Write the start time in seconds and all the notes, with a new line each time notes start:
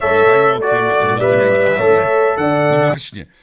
0.00 A3 A4 C#5 E5
0.59 F#4 D5
1.18 G3 B4 E5
1.76 A3 A4 C#5
2.37 D3 D5 F#5